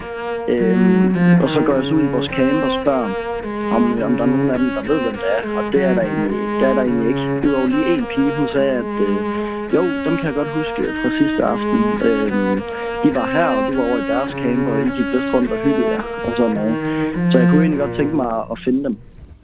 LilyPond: \new Staff \with { instrumentName = "cello" } { \time 4/4 \tempo 4 = 105 ais4 fis4 f8 dis8 cis4 | c'4 ais4 gis4 cis4 | cis'8 c'8 ais8 gis8 fis8 dis8 gis4 | cis4 cis'8 c'8 ais4 gis4~ |
gis4 cis'4 ais4 dis'4 | gis4 cis'8 b8 ais4 c'4 | cis'4 cis4 cis'4 a4 | ais4 dis4 f4 ais,4 | }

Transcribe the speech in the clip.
Øhm, og så går jeg så ud i vores camp og spørger, om, øh, om der er nogen af dem, der ved, hvem det er. Og det er der egentlig, det er der egentlig ikke. Udover lige en pige, hun sagde, at øh, jo, dem kan jeg godt huske fra sidste aften. Øhm, de var her, og du var over i deres camp, og I gik vist rundt og hyggede jer, og sådan noget. Så jeg kunne egentlig godt tænke mig at finde dem.